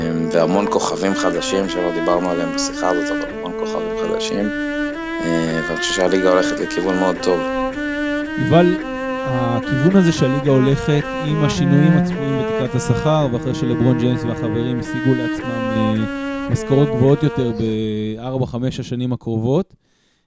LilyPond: \new Staff \with { instrumentName = "cello" } { \time 4/4 \tempo 4 = 109 a2 d'8 c'8 e'4 | cis'4 d'4 a2 | d'4 e'4 f'4 d'4 | dis'8 d'8 c'4 d'4 dis'4 |
c'4. d'8 dis'8 c'8 gis8 ais8 | c'8 gis8 f4 a4 ais4 | dis2. dis'4 | c'4 cis'4 a4 ais4 | }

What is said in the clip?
והמון כוכבים חדשים שלא דיברנו עליהם בשיחה הזאת, אבל המון כוכבים חדשים, ואני חושב שהליגה הולכת לכיוון מאוד טוב. יובל, הכיוון הזה שהליגה הולכת עם השינויים הצפויים בתקרת השכר, ואחרי שלברון ג'יימס והחברים השיגו לעצמם משכורות גבוהות יותר בארבע-חמש השנים הקרובות,